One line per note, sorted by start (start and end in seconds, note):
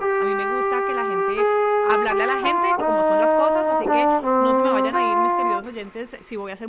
0.00 1.37 G4
1.37 2.07 G#4
2.09 2.43 G4
2.43 2.78 F4
2.79 3.85 D#4
3.87 4.22 D4
4.22 4.92 C4
4.92 5.62 F4